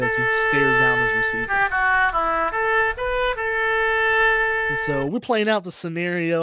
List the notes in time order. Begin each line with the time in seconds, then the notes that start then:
0.01 A4
1.48 G4
1.70 F#4
2.12 E4
2.51 A4
2.97 B4
3.36 A4